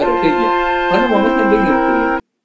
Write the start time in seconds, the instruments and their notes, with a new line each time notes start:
0.00 bassoon F4, clarinet F4, oboe C5, flute A5
1.08 bassoon C4, clarinet E4, flute G5
1.69 oboe A#4